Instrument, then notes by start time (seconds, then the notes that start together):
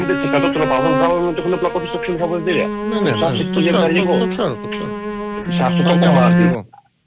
cello
0.00 C#4
0.55 C4
1.09 A#3
2.20 G#3
3.27 F#3
4.36 G#3
5.45 F3